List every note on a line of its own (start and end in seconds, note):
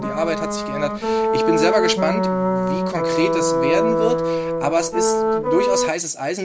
0.00 0.98 G#3
1.01 1.95 A3
1.95 2.94 F#3
2.94 4.91 E3
4.91 5.41 A3
5.42 5.89 B3